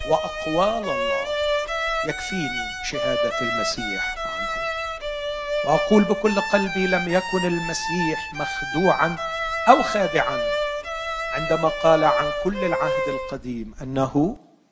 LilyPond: \new Staff \with { instrumentName = "violin" } { \time 4/4 \tempo 4 = 144 dis''2 cis''4 d''4 | e''4 fis''2 d''4 | e''4 fis''4 e''2 | d''2. a''4 |
g''4 ais''4 a''2 | g''2 e''2 | d''2 e''2 | d''2 c''2 | }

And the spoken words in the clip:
وأقوال الله يكفيني شهادة المسيح عنه. وأقول بكل قلبي لم يكن المسيح مخدوعا أو خادعا عندما قال عن كل العهد القديم أنه